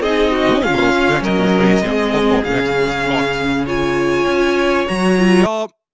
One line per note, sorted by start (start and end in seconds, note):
0.00 0.61 C4
0.00 0.61 D#4
0.00 0.31 G#4
0.00 0.62 D#5
0.31 0.61 F#4
0.61 1.82 C#4
0.61 1.21 C#4
0.61 1.22 F4
0.61 1.22 F5
1.21 1.81 F#3
1.21 1.83 A#4
1.21 2.43 D#5
1.81 2.42 G#3
1.81 2.43 C4
1.81 3.65 G#4
2.43 4.26 C#3
2.43 3.66 C#4
2.43 3.65 F5
3.65 4.87 F4
3.65 5.46 C#5
3.65 4.87 G#5
4.26 4.86 C#4
4.87 5.46 F#3
4.87 5.17 F#4
4.87 5.46 A#5
5.18 5.46 F4